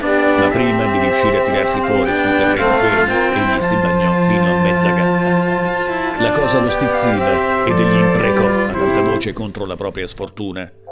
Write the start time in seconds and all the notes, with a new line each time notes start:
0.00 B3 D4 G4 D5
0.50 C4 E5
0.57 C4
1.82 F5
2.05 B3 D4 G5
2.57 A3 C4 A4 F5
2.80 F4
3.07 C4 A#4 G5
3.34 E4 C5
3.59 F3 F4 A5
5.65 F4
5.89 E4
6.16 D4 D5
6.42 C4
6.67 B3 G4 G5
6.93 F5
7.14 C4 C5 E5
7.68 F3 A4 D5
8.19 G3 G4 B4
8.46 F4
8.69 C3 E4 G4 C5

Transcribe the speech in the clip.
ma prima di riuscire a tirarsi fuori sul terreno fermo, egli si bagnò fino a mezza gamba. La cosa lo stizziva ed egli imprecò ad alta voce contro la propria sfortuna.